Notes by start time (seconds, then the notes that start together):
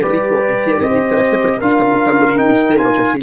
0.00 G3 G4 B4 D5
0.79 C4 C5 D#5
1.57 D4 F4 A#4 F5
2.36 D#4 G5
2.77 F4 G#5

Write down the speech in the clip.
il ritmo e tiene l'interesse perché ti sta buttando lì il mistero. Cioè, sei